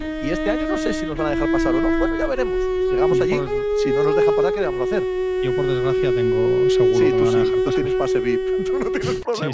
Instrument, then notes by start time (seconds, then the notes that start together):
viola
0.00 D#4
1.16 E4
2.33 F#4
3.46 G#4
4.60 F#4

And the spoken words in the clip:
Y este año no sé si nos van a dejar pasar o no. Bueno, ya veremos. Llegamos Yo allí. por- Si no nos dejan pasar, ¿qué le vamos a hacer? Yo, por desgracia, tengo seguro sí, que tú me van a sí. Tú tienes pase VIP. Tú no tienes Sí, problema.